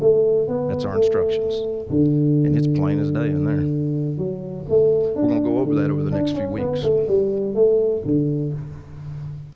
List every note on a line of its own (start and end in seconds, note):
0.00 0.47 A3
0.47 0.92 B3
0.92 1.88 A3
1.89 4.17 D3
4.17 4.65 F#3
4.69 5.15 A3
5.15 5.63 D4
5.63 6.11 D3
6.11 6.34 D4
6.34 6.58 C#4
6.58 6.82 B3
6.82 7.06 A3
7.07 7.54 G3
7.54 8.02 A3
8.04 8.52 D3